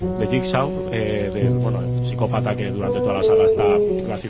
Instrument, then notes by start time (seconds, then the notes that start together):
tuba
0.00 F#3
1.40 B2
2.82 B3
3.20 A3
3.56 G#3
3.87 F#3